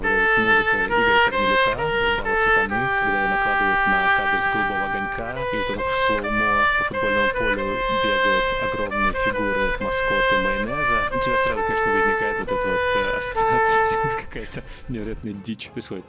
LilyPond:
\new Staff \with { instrumentName = "oboe" } { \time 4/4 \tempo 4 = 135 a'2 ais'4 c''4 | ais'4 a'4 g'2~ | g'1 | b'4 c''4 d''4. c''8~ |
c''8 b'8 c''2. | d''8 c''8 b'4 c''2 | d''4 c''4 a'2 | b'2 a'2 | }